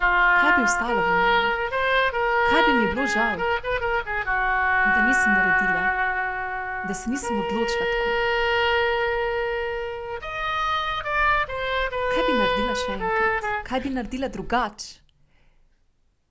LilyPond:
\new Staff \with { instrumentName = "oboe" } { \time 4/4 \tempo 4 = 141 f'2 ais'2 | c''4 ais'2 gis'4 | ais'8 b'8 ais'8 gis'8 fis'2~ | fis'1~ |
fis'4 ais'2.~ | ais'1 | dis''2 d''4 c''4 | b'2~ b'8 a'4 gis'8 | }